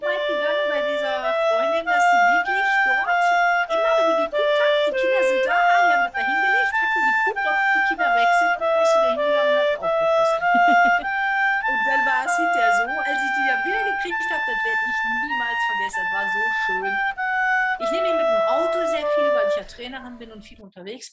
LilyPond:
\new Staff \with { instrumentName = "clarinet" } { \time 4/4 \tempo 4 = 98 d''2 e''4 f''4 | g''4 f''4 e''4 d''4 | c''4 f''4 g''4 a''4 | g''4 f''4 e''4 d''4 |
e''4 f''4 g''4 a''4 | f''4 g''2 a''4~ | a''4 ais''4 a''4. g''8 | fis''4 e''2 d''4 | }